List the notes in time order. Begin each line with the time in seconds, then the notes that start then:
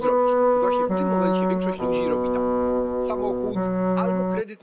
0.00 B3
0.88 F#3
1.77 B2
3.54 F#3